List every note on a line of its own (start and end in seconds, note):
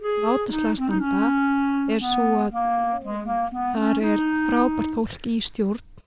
0.00 0.48 G#4
0.48 0.73 D#4
0.76 0.88 C4
0.88 0.99 D#4
0.99 1.98 C#4
1.98 2.48 B3
2.51 3.01 A#3
3.01 3.24 G#3
3.24 3.49 A#3
3.51 3.76 B3
3.76 4.00 C#4
4.00 5.00 D#4